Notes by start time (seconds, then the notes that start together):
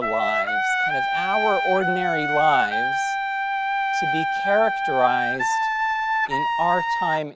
0.00 E5
0.46 F#5
0.90 G5
1.80 F#5
2.70 G5
5.39 A5
6.30 A#5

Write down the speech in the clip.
lives, kind of our ordinary lives, to be characterized in our time,